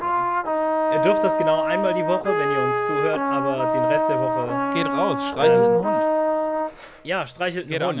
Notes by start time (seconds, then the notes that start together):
0.00 F4
0.45 D#4
2.24 G#4
3.14 C#4
3.57 D#4
4.47 C#4
5.40 A#3
5.83 D#4